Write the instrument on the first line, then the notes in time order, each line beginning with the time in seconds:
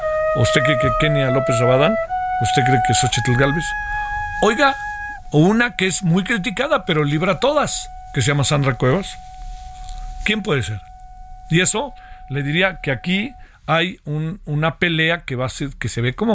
flute
0.00 D#5
1.02 E5
2.06 F#5
3.12 G#5
5.16 F#5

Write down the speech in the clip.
¿usted cree que Kenia López Rabadán? ¿Usted cree que Xochitl Galvez? Oiga, una que es muy criticada, pero libra todas que se llama Sandra Cuevas? ¿Quién puede ser? Y eso le diría que aquí hay una pelea que va a ser, que se ve como